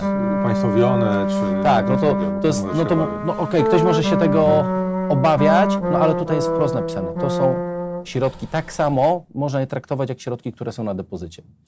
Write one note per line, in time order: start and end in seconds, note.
0.00 2.65 G3
2.65 3.55 G#3
3.56 4.01 A3
4.02 4.45 G3
4.45 5.34 F#3
5.36 5.80 G3
5.80 6.24 F3
6.24 7.14 E3
7.14 8.04 F3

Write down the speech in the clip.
Jest upaństwowione, czy Tak, no to, takiego, to jest, no to, obawiać. no okej, ktoś może się tego obawiać, no ale tutaj jest wprost napisane, to są środki tak samo, można je traktować jak środki, które są na depozycie.